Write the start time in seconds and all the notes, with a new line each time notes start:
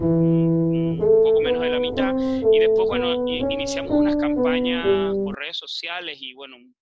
0.00 E3
0.99 A3
1.44 B3
1.96 C4
2.42 A3
2.91 B3
3.40 C#4
3.90 D4
4.36 B3
4.83 G3